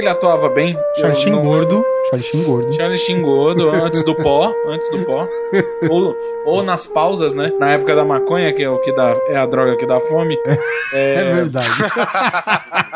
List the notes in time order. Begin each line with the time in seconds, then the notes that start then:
0.00 C5
0.73 D5
1.45 C5
2.19 A#4
6.87 G#4
7.25 G4
8.67 C5
9.42 A#4